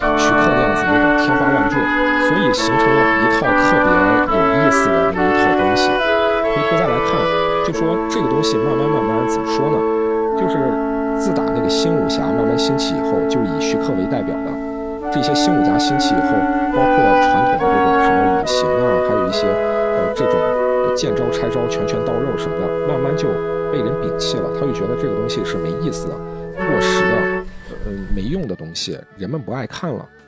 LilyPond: <<
  \new Staff \with { instrumentName = "flute" } { \time 4/4 \tempo 4 = 70 d''4 a'4 b'4 cis''4 | d''4 e''4 fis''4 e''4 | d''4 cis''2. | e''1~ |
e''4. fis''2 g''8~ | g''8 fis''4 dis''4 e''4 dis''8~ | dis''8 e''2.~ e''8~ | e''2. cis''4 | }
  \new Staff \with { instrumentName = "oboe" } { \time 4/4 fis'2 gis'4 a'4 | g'8 fis'8 e'4 a'8 b'4 cis''8 | b'4 a'2.~ | a'1~ |
a'2.~ a'8 b'8~ | b'8 cis''4 b'2~ b'8~ | b'1~ | b'2. a'4 | }
  \new Staff \with { instrumentName = "clarinet" } { \time 4/4 a4 d'2 e'4 | d'4 a'8 g'8 fis'4 gis'8 a'8~ | a'8 gis'8 e'2. | cis'1~ |
cis'4. d'2~ d'8~ | d'8 cis'4 fis'4 gis'4 a'8 | fis'8 gis'2.~ gis'8~ | gis'2. fis'4 | }
  \new Staff \with { instrumentName = "bassoon" } { \time 4/4 d4 d'8 cis'8 b4 a4 | b4 cis'4 d'4 e'4 | e4 a2.~ | a1~ |
a4. d'4 cis'4 b8~ | b8 ais4 b4 gis4 b8~ | b8 e2.~ e8~ | e2. fis4 | }
>>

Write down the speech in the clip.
徐克那样子那种天花乱坠，所以形成了一套特别有意思的那么一套东西。回头再来看，就说这个东西慢慢慢慢怎么说呢？就是自打那个新武侠慢慢兴起以后，就是以徐克为代表的这些新武侠兴起以后，包括传统的这种什么五行啊，还有一些呃这种呃见招拆招、拳拳到肉什么的，慢慢就。被人摒弃了，他就觉得这个东西是没意思的、过时的、呃没用的东西，人们不爱看了，